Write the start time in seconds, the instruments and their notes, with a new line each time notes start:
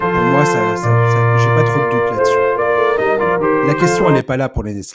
0.00 tuba F3, trombone F4, horn A4, trumpet C5
0.82 tuba A#2, horn A#4, trumpet D5
1.75 tuba A#3
2.13 tuba A3, horn C5, trumpet C5
2.55 tuba A#3, horn A#4, trumpet D5
2.76 tuba A3
2.96 tuba G3, trombone D#4, trumpet D#5
3.19 tuba F3, trombone F4, trumpet D5
3.37 tuba D#3, trombone G4, trumpet C5
3.80 tuba F3, trombone F4, horn A4
4.02 trombone D#4